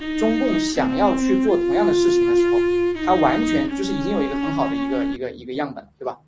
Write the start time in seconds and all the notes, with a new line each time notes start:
0.00 D#4
0.75 C4
1.49 F4
2.95 D#4
3.69 C#4